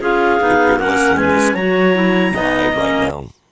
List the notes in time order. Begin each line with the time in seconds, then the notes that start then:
0.00 C#4 F4 G#4 F5
0.40 B3 D#4
0.78 A#3 C#4 A#4 F#5
1.16 G#3 B4 G#5
1.54 F#3 F#4 C#5 A#5
1.94 E4
2.33 B3 D#4 D#5
2.73 A#3 C#4